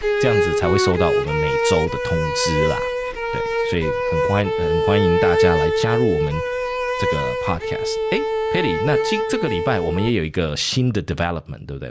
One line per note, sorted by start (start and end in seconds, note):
0.01 0.62 G#4
0.62 0.93 F#4
0.95 1.27 G#4
1.27 1.87 A#4
1.87 3.13 B4
3.14 3.77 A#4
3.81 4.43 B4
4.43 6.30 A4
6.30 7.56 B4
7.60 10.11 A4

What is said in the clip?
这样子才会收到我们每周的通知啦。对，所以很欢很欢迎大家来加入我们 这个 podcast。哎，Patty，那今这个礼拜我们也有一个新的 development，对不对？